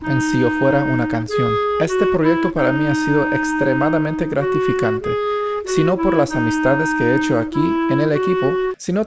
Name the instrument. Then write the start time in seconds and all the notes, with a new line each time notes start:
clarinet
0.01 D#4
1.27 G#4
1.86 F#4
2.21 E4
2.53 D#4
4.38 F#4
5.00 G#4
5.64 F#4
5.94 E4
6.26 D#4
7.50 E4
8.11 F#4